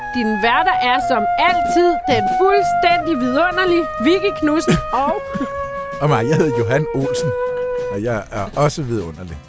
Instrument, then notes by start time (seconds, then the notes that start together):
flute
0.00 G#5
0.51 F#5
1.01 F5
2.01 F#5
2.51 F5
3.01 D#5
5.04 C#5
6.05 A#4
7.01 B4